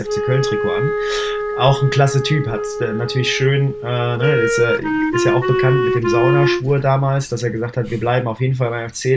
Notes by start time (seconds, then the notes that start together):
0.00 G#4
4.20 A#4
4.81 D#4
5.12 F4
5.40 F#4
6.01 F4